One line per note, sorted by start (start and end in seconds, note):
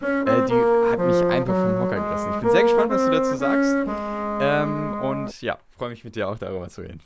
0.01 0.25 C#4
0.25 0.49 C4
0.49 0.97 A#3
0.97 1.45 F3
1.46 1.94 F#3
1.94 2.42 G#3
2.42 2.88 A#3
2.88 3.36 C4
3.39 3.86 C#4
3.86 5.31 G#3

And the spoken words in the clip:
äh, die hat mich einfach vom Hocker gerissen. Ich bin sehr gespannt, was du dazu sagst. Ähm, und ja, freue mich mit dir auch darüber zu reden.